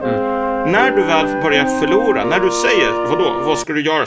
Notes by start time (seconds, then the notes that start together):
0.00 G#3 C4 C5 F5
0.72 G3 D4 B4 G5
1.47 C4 D#4 C5
2.19 A#3 F4 D5 A#5